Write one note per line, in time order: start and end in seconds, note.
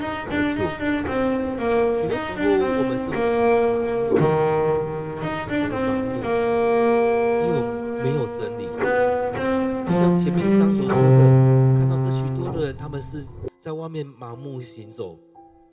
0.00 0.26 D#4
0.30 0.56 D4
0.56 0.79 D#4
0.79 1.05 D4
1.07 1.58 C4
1.58 2.10 A#3
2.11 2.36 D#4
2.36 2.60 D4
2.60 3.12 C4
3.14 4.18 A#3
4.19 5.22 D#3
5.22 5.48 D#4
5.49 5.70 D4
5.70 6.22 C4
6.22 8.80 A#3
8.83 9.35 B3
9.36 9.87 C4
9.87 10.39 F3
10.39 10.91 G3
10.91 12.47 C3